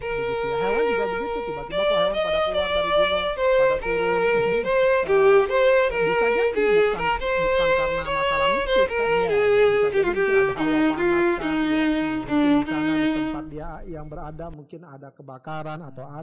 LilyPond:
\new Staff \with { instrumentName = "violin" } { \time 4/4 \tempo 4 = 142 ais'1 | d''4 dis''4 d''2 | c''4 ais'2 c''4 | g'4 c''4 ais'4. gis'8~ |
gis'8 ais'8 c''2 cis''4~ | cis''8 c''8 ais'4 gis'4. g'16 f'16 | g'4 dis'4 f'4 dis'4~ | dis'4 d'4 dis'2 | }